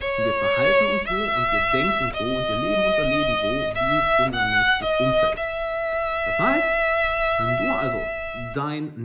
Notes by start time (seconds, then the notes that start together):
0.00 C#5
1.05 E5
2.13 D#5
3.75 E5
4.32 F#5
4.81 D#5
5.36 E5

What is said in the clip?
und wir verhalten uns so und wir denken so und wir leben unser Leben so wie unser nächstes Umfeld. Das heißt, wenn du also dein